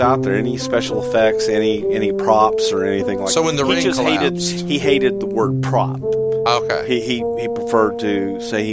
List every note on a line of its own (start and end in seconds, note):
0.00 0.59 C3
0.59 0.89 C4
0.90 1.19 B3
1.19 1.79 A3
1.80 2.38 G3
2.38 2.98 A3
2.98 3.58 B3
3.61 4.19 C4
4.19 4.79 F3
4.82 5.41 G3
5.41 6.01 C3
6.01 7.18 A3
7.18 8.68 A#3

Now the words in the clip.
out there, any special effects, any any props or anything like. That. So when the he ring just collapsed- hated he hated the word prop. Okay. He he he preferred to say he